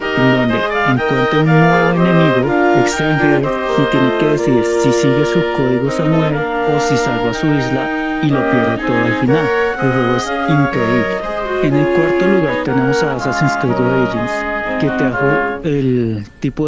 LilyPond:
<<
  \new Staff \with { instrumentName = "clarinet" } { \time 4/4 \tempo 4 = 123 dis''4. f''8 g''4 f''4 | dis''4 f''4 g''4 dis''4~ | dis''4 d''2. | dis''4 f''2 g''4~ |
g''4 dis''4 gis''4 fis''4~ | fis''4 f''4 dis''2 | cis''2 fis''4 f''4 | dis''2. cis''4 | }
  \new Staff \with { instrumentName = "oboe" } { \time 4/4 ais'4 c''8 d''8 dis''4 d''4 | c''4 ais'2 c''4~ | c''4 ais'2.~ | ais'8 a'8 ais'2.~ |
ais'4 g'4 gis'4 cis''4 | dis''4. cis''4. c''4 | gis'2 ais'4 f'4 | ais'4 gis'4. fis'8 f'4 | }
  \new Staff \with { instrumentName = "viola" } { \time 4/4 g'4 gis'4 ais'4. gis'8 | g'4 f'4 dis'8 f'8 g'4 | f'1 | dis'4 d'2 dis'4~ |
dis'4 ais4 dis'4 ais'4 | gis'2 ais'4 gis'8 fis'8 | f'4. dis'8 cis'2~ | cis'2 c'4 gis4 | }
  \new Staff \with { instrumentName = "bassoon" } { \time 4/4 dis'4 gis4 dis4 ais4 | c'4 d'4 dis'8 d'8 c'8 ais8 | a4 ais2. | c'4 ais2 dis'4~ |
dis'4 cis'4 c'4 ais4 | c'4 cis'4 fis4 gis4 | cis4 cis'8 b8 ais4 gis4 | fis4 gis4 gis,4 cis4 | }
>>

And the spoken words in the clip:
en donde encuentra un nuevo enemigo extranjero y tiene que decidir si sigue su código samurái o si salva su isla y lo pierde todo al final. El juego es increíble. En el cuarto lugar tenemos a Assassin's Creed Origins, que trajo el tipo